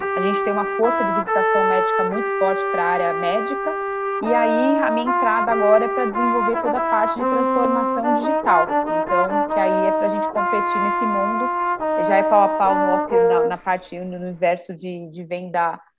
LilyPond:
\new Staff \with { instrumentName = "trombone" } { \time 4/4 \tempo 4 = 142 g'2 e'4 a'4~ | a'4 g'2.~ | g'2 dis'2 | f'4 g'4. f'4 e'16 d'16 |
e'4 c'2 d'8 dis'8 | f'8 d'8 dis'8 f'8 d'8 dis'4.~ | dis'8 f'2.~ f'8 | dis'2 d'4 ais4 | }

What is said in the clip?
a gente tem uma força de visitação médica muito forte para a área médica, e aí a minha entrada agora é para desenvolver toda a parte de transformação digital. Então, que aí é para a gente competir nesse mundo, já é pau a pau no off, na, na parte no universo de, de venda